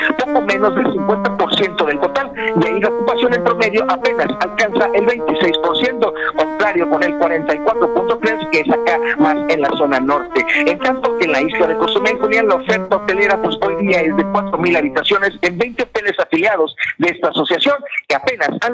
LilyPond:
\new Staff \with { instrumentName = "bassoon" } { \time 4/4 \tempo 4 = 128 dis'8 d'8 c'4 g4 gis4 | cis4 a4 ais4 f4 | c'8 ais8 gis4 ais4 dis4~ | dis4. dis'4 d'4.~ |
d'8 ais4 dis'4 ais4 d'8~ | d'8 e'4 f'8 e'8 d'8 c'8 ais8 | c'8 a4 b8 c'4 fis8 gis8 | a4 e8 f8 g4 c4 | }